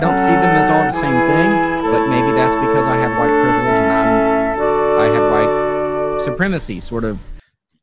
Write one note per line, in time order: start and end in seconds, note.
0.00 0.90 F#3
0.00 0.44 C#4
0.00 0.93 A4
0.00 0.91 F#5
0.44 0.90 D#4
0.90 1.81 E3
0.90 3.16 E4
0.90 1.81 G#4
0.90 1.82 G#5
1.81 3.63 A3
1.81 6.36 A4
1.81 3.65 C#5
3.16 3.62 D4
3.63 4.54 A2
3.63 4.54 C#4
3.63 4.55 E5
4.54 6.36 D3
4.54 6.38 F#4
4.54 6.40 D5